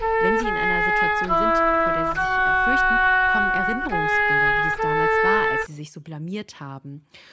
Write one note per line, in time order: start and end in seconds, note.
0.00 0.43 A4
0.43 1.28 G#4
1.28 2.15 E4
2.15 3.89 F#4
3.89 4.76 G#4
4.78 5.65 A4